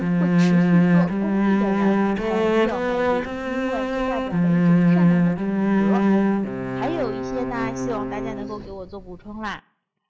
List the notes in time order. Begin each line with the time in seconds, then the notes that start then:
0.00 F3
1.09 G3
2.18 A3
2.69 B3
3.24 C4
4.31 F3
5.37 G3
6.44 C3